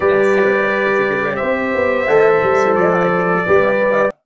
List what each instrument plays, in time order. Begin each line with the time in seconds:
0.00 tuba G3, trombone G4, horn B4, trumpet D5
1.36 horn C5, trumpet E5
1.42 tuba C4
1.75 tuba B3
2.08 tuba A3, trombone A4
2.43 tuba G3
2.75 tuba F3, trumpet D5
3.45 tuba G3, trombone G4, horn B4